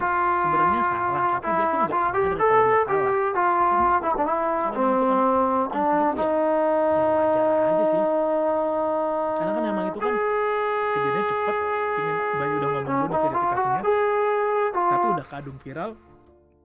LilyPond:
\new Staff \with { instrumentName = "trombone" } { \time 4/4 \tempo 4 = 126 f'2. e'4 | f'8 g'8 a'4 g'4 f'4~ | f'8 e'16 d'16 e'4 c'2 | d'4 dis'2.~ |
dis'1~ | dis'4 gis'2.~ | gis'2. cis'8 dis'8 | f'8 fis'8 gis'2 f'4 | }